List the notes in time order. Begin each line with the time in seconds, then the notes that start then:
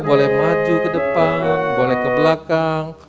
0.00 G#3 G#4 C5 D#5
0.93 C#4 C#5 E5
1.18 B3
1.40 A#3 F#4 F#5
1.88 B3 B4 D#5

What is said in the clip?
boleh maju ke depan, boleh ke belakang.